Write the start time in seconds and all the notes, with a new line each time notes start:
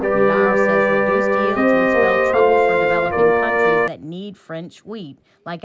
0.00 G3 G4 B4 D5
1.55 C4 C5 D#5
1.93 A#3
2.32 A3 F4 F5
3.11 A#3 A#4 D5